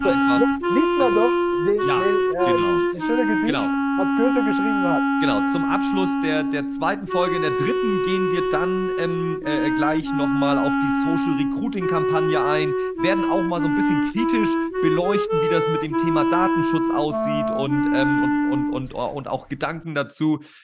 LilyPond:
\new Staff \with { instrumentName = "clarinet" } { \time 4/4 \tempo 4 = 102 cis'4 f'2 fis'4 | f'4 dis'4 cis'2~ | cis'1 | fis'1 |
dis'4 cis'2. | fis'2 e'4 d'4 | e'4 fis'8 gis'8 a'4 e'4~ | e'4 a4 d'2 | }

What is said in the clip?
So, Einfach. Jetzt liest mal doch den, ja, den, äh, genau. den schöne Gedicht. Genau was Goethe geschrieben hat. Genau, zum Abschluss der, der zweiten Folge, in der dritten, gehen wir dann ähm, äh, gleich nochmal auf die Social Recruiting Kampagne ein, werden auch mal so ein bisschen kritisch beleuchten, wie das mit dem Thema Datenschutz aussieht und, ähm, und, und, und, und auch Gedanken dazu,